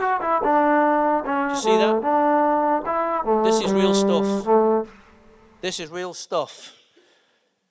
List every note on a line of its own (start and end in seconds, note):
0.00 0.20 F#4
0.21 0.41 E4
0.43 1.24 D4
1.25 1.62 C#4
1.62 2.02 A3
2.02 2.82 D4
2.85 3.24 E4
3.24 3.64 A3
3.65 4.44 G3
4.44 4.84 A3